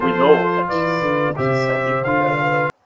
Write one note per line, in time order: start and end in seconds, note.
0.00 0.70 F3
0.00 1.34 F4
0.00 0.66 A4
0.00 0.67 C5
0.68 1.01 E3
0.68 1.37 B4
0.68 1.36 D5
1.01 1.35 D3
1.36 2.04 C3
1.36 2.04 G4
1.36 2.39 C5
1.36 2.04 E5
2.04 2.70 D3
2.04 2.70 F4
2.04 2.70 F5
2.41 2.70 B4